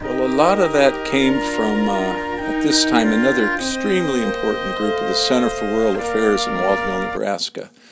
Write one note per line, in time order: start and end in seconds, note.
0.00 1.20 D#4
0.00 1.20 G4
0.00 3.57 A#4
0.00 1.19 D#5
1.19 2.39 D4
1.19 2.40 F4
1.19 2.37 A#5
2.37 2.98 D#4
2.37 3.00 D#4
2.37 4.77 G5
2.98 3.58 D4
2.98 3.60 F4
3.57 4.19 C4
3.57 6.00 C5
3.57 5.97 D#5
4.21 4.81 A#3
4.80 5.98 A3
4.80 7.17 F5
5.98 7.17 A#3
5.98 7.17 A#4
5.98 7.17 D5